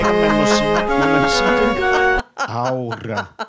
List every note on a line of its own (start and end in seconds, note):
0.00 0.87 G#3
0.00 1.75 G#4
0.00 0.89 C5
0.00 0.88 D#5
0.87 1.31 C#4
0.87 2.19 C#5
0.87 1.76 F5
1.32 1.76 B3
1.75 2.19 A#3
1.75 2.19 F#4
1.75 2.19 F#5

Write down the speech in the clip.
ikke, om man må sige. Må man sige det? Aura.